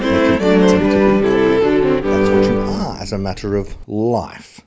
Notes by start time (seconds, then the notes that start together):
0.00 A3 C4 E4 C5
0.39 F#3 A3 D4 D5
0.60 C5
0.79 G3 B4
1.20 C3 E4 A4
1.61 D3 F#3 D4
1.82 C4
2.00 G2 D3 B3 G4